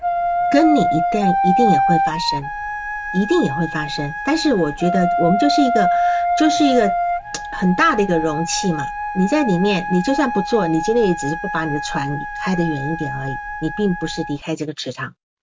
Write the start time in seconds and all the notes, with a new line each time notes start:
0.00 F5
1.19 G5
2.09 A#5
2.41 G#5
4.79 F5
7.18 G#5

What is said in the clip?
跟你一定一定也会发生，一定也会发生。但是我觉得我们就是一个就是一个很大的一个容器嘛，你在里面，你就算不做，你今天也只是不把你的船开得远一点而已，你并不是离开这个池塘，